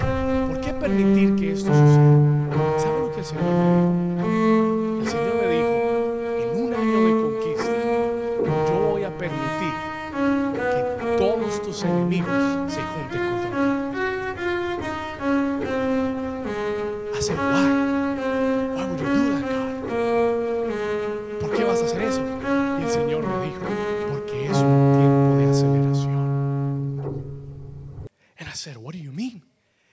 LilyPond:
\new Staff \with { instrumentName = "double bass" } { \time 4/4 \tempo 4 = 71 c'4 g4 d4 dis4 | f4 a4 ais2 | a4 ais4 dis4 dis'4 | cis'8 b8 ais8 gis8 f8 cis'8 dis'8 f'8 |
cis'8 fis'8 f'8 dis'8 cis'8 c'4 gis8~ | gis8 cis'4 c'4 cis'8 c'8 ais8~ | ais8 gis4 ais8 c'8 cis'8 ais8 fis8 | gis4 cis2. | }